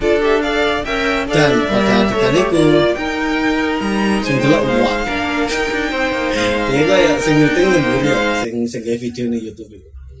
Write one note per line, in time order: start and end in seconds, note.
0.00 0.83 D4
0.00 0.20 F4
0.00 0.43 A4
0.00 0.22 D5
0.20 0.41 G4
0.20 0.41 E5
0.41 0.86 A4
0.41 0.85 D5
0.41 0.83 F5
0.84 1.27 C#4
0.84 1.26 A#4
0.84 1.27 E5
0.84 1.26 G5
1.26 1.69 D4
1.26 1.68 A4
1.26 2.11 D5
1.26 1.46 F5
1.46 2.52 E5
1.69 2.11 G3
1.69 2.11 A#4
2.11 2.52 A3
2.11 2.33 A4
2.11 2.53 C#5
2.35 2.54 G4
2.52 2.95 A#3
2.52 2.96 F4
2.52 2.94 D5
2.52 2.97 D5
2.94 3.80 D#4
2.94 5.07 D#4
2.94 4.23 A#4
2.94 3.79 G5
3.80 4.22 G3
3.80 4.23 A#5
4.22 5.07 G#3
4.22 5.05 C5
4.22 4.39 G#5
4.39 4.60 G5
4.67 5.49 F5
5.05 5.49 A#3
5.05 5.49 D4
5.05 5.89 A#4
5.49 5.70 D#4
5.49 6.77 D#4
5.49 6.34 G5
5.71 5.91 D4
5.90 6.11 C4
5.90 6.72 C5
6.11 6.33 A#3
6.33 6.76 G#3
6.33 7.19 F5
6.72 7.20 D4
6.72 7.57 A#4
6.79 7.20 A#3
7.20 7.40 D#4
7.20 8.45 D#4
7.20 8.03 G5
7.40 7.61 D4
7.61 7.79 C4
7.61 8.45 C5
7.79 8.00 A#3
8.01 8.44 G#3
8.01 8.45 F5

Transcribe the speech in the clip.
dan pada adegan iku sing delok wakeh dia kayak sing nyuting nang mburi ya sing sing video ning YouTube iku